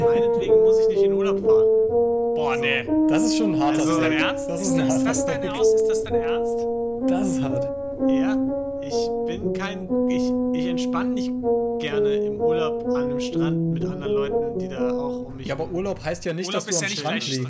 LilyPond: \new Staff \with { instrumentName = "tuba" } { \time 4/4 \tempo 4 = 126 ais4 a4 g4 a4 | ais2 dis'2~ | dis'8. cis'4 c'4 cis'4 a16~ | a8. ais2 c'4 cis'16~ |
cis'8. c'4 cis'4 ais4 fis16~ | fis8. b2.~ b16 | ais4 gis4 ais4 b4 | e4 fis8 gis8 ais8 fis8 b4 | }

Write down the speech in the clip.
Meinetwegen muss ich nicht in Urlaub fahren. Boah, So. nee. das ist schon ein harter Also- Ist das dein. Ernst? Das ist, ist ist harter das dein. Aus? Ist das dein Ernst? Das ist hart. Ja, ich bin kein. Ich, ich entspanne nicht gerne im Urlaub an einem Strand mit anderen Leuten, die da auch um mich. Ja, aber Urlaub heißt ja nicht, Urlaub dass ist du ja am nicht Strand liegst.